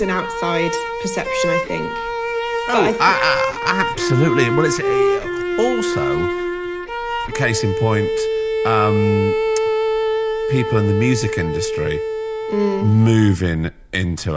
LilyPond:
\new Staff \with { instrumentName = "violin" } { \time 4/4 \tempo 4 = 144 ais'2. c''4 | ais'2.~ ais'8 c''8~ | c''8 ais'4 f'2 g'8~ | g'8 f'2.~ f'8~ |
f'8 ais'4 a'2~ a'8~ | a'1~ | a'1~ | a'1 | }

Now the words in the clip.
an outside perception, I think. But Oh, I thi- I- I- absolutely. Well, it's uh, also case in point. Um, people in the music industry Mm. moving into